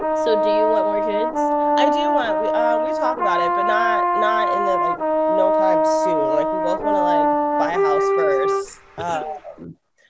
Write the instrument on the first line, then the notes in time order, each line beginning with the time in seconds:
trombone
0.00 D#4
1.33 D4
2.26 D#4
3.19 F4
4.98 D#4
6.81 D4
7.74 G4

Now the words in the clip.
So do you want more kids? I do want we uh we talk about it, but not not in the like no time soon. Like we both want to like buy a house first. Um